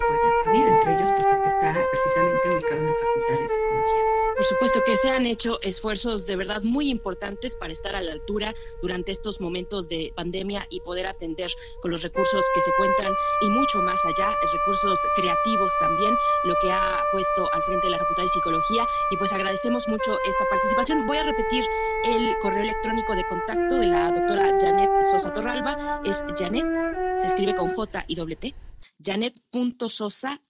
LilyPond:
\new Staff \with { instrumentName = "flute" } { \time 4/4 \tempo 4 = 69 ais'8 a'8 g'4 c''4 ais'4 | a'4 c''4 ais'2~ | ais'1~ | ais'2 c''4 d''4~ |
d''1~ | d''2. c''4 | a'2. f'4 | g'4 d'4. e'8 fis'4 | }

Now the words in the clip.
puede acudir, entre ellos pues el que está precisamente ubicado en la Facultad de Psicología. Por supuesto que se han hecho esfuerzos de verdad muy importantes para estar a la altura durante estos momentos de pandemia y poder atender con los recursos que se cuentan y mucho más allá, recursos creativos también, lo que ha puesto al frente de la Facultad de Psicología. Y pues agradecemos mucho esta participación. Voy a repetir el correo electrónico de contacto de la doctora Janet Sosa Torralba. Es Janet, se escribe con J y doble T, janet.sosa